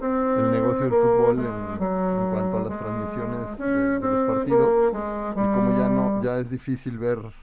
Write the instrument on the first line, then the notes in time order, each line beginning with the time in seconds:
bassoon
0.00 C4
0.89 A#3
1.36 G#3
1.78 F#3
2.67 G#3
3.57 C#4
4.01 C4
4.49 A#3
4.92 G#3
5.34 G3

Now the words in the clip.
el negocio del fútbol en, en cuanto a las transmisiones de, los partidos y cómo ya no ya es difícil ver